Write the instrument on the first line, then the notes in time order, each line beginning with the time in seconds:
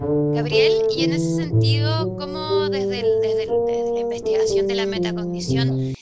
tuba
0.00 D3
0.50 A3
0.97 E3
1.51 A2
1.98 F#3
2.47 G3
2.97 A3
3.48 A#3
4.23 A3
4.49 G3
4.95 F3
5.48 C3